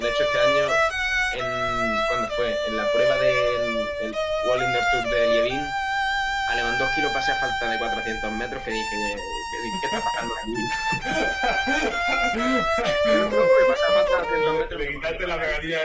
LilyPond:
\new Staff \with { instrumentName = "violin" } { \time 4/4 \tempo 4 = 131 d''4. e''8 fis''4 e''4~ | e''4 d''2.~ | d''4 dis''4 f''4 d''4 | g''1~ |
g''2. a''4 | ais''2. a''4 | g''2 f''4 e''4 | d''4 c''4 d''8. c''16 ais'4 | }